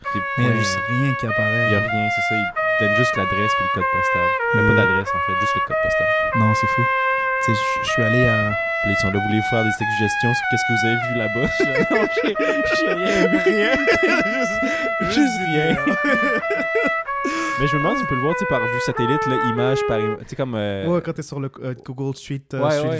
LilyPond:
\new Staff \with { instrumentName = "trumpet" } { \time 4/4 \tempo 4 = 95 cis''2 dis''4 f''4 | dis''4 cis''4 c''4 ais'4 | cis''4 dis''4 c''2~ | c''8 dis''4 e''4 fis''4 gis''8~ |
gis''8 fis''4 e''2 dis''8~ | dis''8 e''2.~ e''8 | fis''4 d''4 e''4 cis''4~ | cis''4 b'4 a'4 gis'4 | }